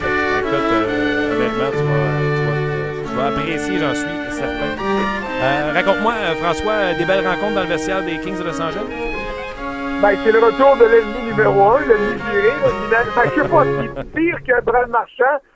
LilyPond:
<<
  \new Staff \with { instrumentName = "oboe" } { \time 4/4 \tempo 4 = 138 d''4 e''4 fis''4 e''4 | d''2. e''4 | fis''2 g''4 ais''4 | a''4 f''4 g''2~ |
g''2. dis''4~ | dis''8 gis''4 fis''16 gis''16 f''2~ | f''2. cis''4 | f''4 dis''2 cis''4 | }
  \new Staff \with { instrumentName = "viola" } { \time 4/4 a'1~ | a'1~ | a'2 ais'8 c''8 d''4 | c''4 ais'2.~ |
ais'1 | gis'8 ais'8 c''4 cis''2~ | cis''2. gis'4 | cis''2 c''4 gis'4 | }
  \new Staff \with { instrumentName = "cello" } { \time 4/4 fis'4 e'4 d'4. cis'8 | fis'2. cis'4 | d'2. g'8 f'8 | dis'4 d'4 dis'2~ |
dis'1~ | dis'4 gis'2.~ | gis'2. f'4 | ais'2 gis'8 fis'8 f'4 | }
  \new Staff \with { instrumentName = "double bass" } { \time 4/4 d'4 cis'4 d'4 a4 | d2. a4 | d'2 ais8 a8 g4 | c'4 ais4 dis'2 |
dis2. dis'8 cis'8 | c'8 ais8 gis4 cis'2~ | cis'2 cis4 cis'8 c'8 | ais8 gis8 fis4 gis4 cis4 | }
>>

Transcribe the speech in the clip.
Là. écoute, honnêtement, tu vas, tu vas, tu vas apprécier, j'en suis certain. Raconte-moi, François, des belles rencontres dans le vestiaire des Kings de Los Angeles? Ben, c'est le retour de l'ennemi numéro un, l'ennemi géré. Ben, je ne sais pas s'il est pire que Brad Marchand